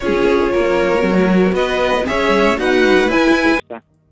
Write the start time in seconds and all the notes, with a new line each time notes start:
0.00 C#4 F4 G#4 C#5
0.52 A#3 A#4
1.00 F#3 F#4
1.52 B3 B4 D#5
2.05 C#4 G#4 C#5 E5
2.57 D#4 F#4 B4 F#5
3.07 E4 G#5